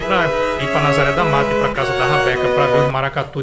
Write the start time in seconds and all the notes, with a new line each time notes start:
0.00 E4 G#4 B4 E5
0.30 D#4
0.58 C#4 C#5
1.16 G#3 B4
1.75 A#3 F#4 C#5 F#5
2.32 B3 B4 D#5